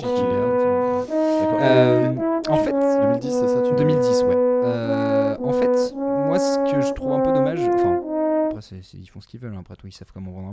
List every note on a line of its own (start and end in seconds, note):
0.02 1.08 B3
1.08 2.15 D#4
2.16 2.43 E4
2.43 2.66 D#4
2.66 3.19 C#4
3.21 4.81 B3
4.81 5.35 C#4
5.38 5.90 B3
5.90 6.97 C#4
6.98 7.52 C4
7.52 8.02 F4
8.02 8.55 D#4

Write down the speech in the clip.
Check qui- It Out. D'accord. Euh, en tu- fait, 2010, c'est ça tu veux dire 2010, ouais. Euh, en fait, moi, ce que je trouve un peu dommage, enfin, après, c'est- ils font ce qu'ils veulent, hein, après tout, ils savent comment vendre un